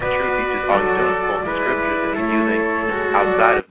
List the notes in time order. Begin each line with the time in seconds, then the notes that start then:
0.00 B3 F#4 B4 D5
0.71 F#3 A4
1.43 G#3 E4 B4
2.14 A3 A4 C#5
2.88 G#3 F#4
3.23 F#3 D5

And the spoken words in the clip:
the truth. He just all he's doing is quoting the scriptures and he's using outside of